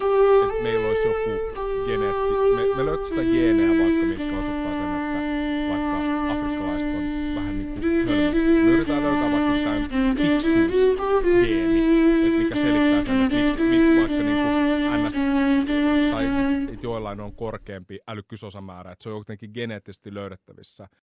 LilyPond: \new Staff \with { instrumentName = "viola" } { \time 4/4 \tempo 4 = 115 g'4 a'2 g'4~ | g'2 e'2 | d'1~ | d'2. e'8 d'8 |
e'4 d'2 c'8 d'8 | e'8 fis'8 g'8 f'8 e'2 | d'4 c'8 d'8 e'4 d'4~ | d'4 cis'4 d'4 cis'4 | }